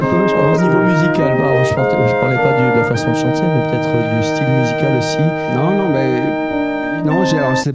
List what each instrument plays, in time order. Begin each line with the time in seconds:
0.00 tuba C4, trombone D#4, horn G#4, trumpet C5
0.29 tuba C#4
0.57 tuba D#4, horn G4, trumpet A#4
0.89 horn F4
1.17 tuba C4, horn G4, trumpet D#5
1.49 tuba A#3
1.74 tuba G#3, horn C5, trumpet F5
2.34 tuba A#3, trombone D4, horn A#4
2.93 tuba D#3, trombone D#4, trumpet G5
5.88 tuba D#4
6.50 tuba D4
7.06 tuba C4, horn C5, trumpet A5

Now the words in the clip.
un peu, je Au- pense. Au niveau mais- musical, alors, je, parlais, je parlais pas du- de la façon de chanter, mais peut-être euh, du style musical aussi. Non, non, mais non, j'ai alors